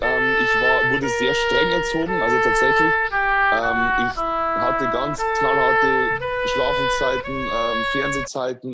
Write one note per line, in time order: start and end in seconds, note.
0.01 1.02 A4
1.02 2.05 A#4
2.07 3.10 A4
3.10 3.61 G4
3.61 4.13 F#4
4.15 5.17 E4
5.17 6.20 A4
6.20 7.23 B4
7.23 8.27 C#5